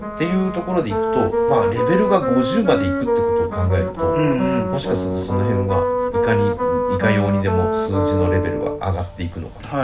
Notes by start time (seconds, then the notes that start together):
0.00 G#3
0.88 A3
1.30 A#3
1.74 B3
2.20 C4
2.62 C#4
3.05 A#3
3.50 G#3
3.68 F#3
3.96 E3
4.37 F#3
4.83 F#2
5.27 B2
5.67 B3
6.12 A#3
6.56 B3
7.00 G3
7.45 A3
7.91 D3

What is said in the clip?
ていうところでいくとまあレベルが50までいくってことを考えると、うんうん。もしかするとその辺はいかにいかようにでも数字のレベルは上がっていくのかな。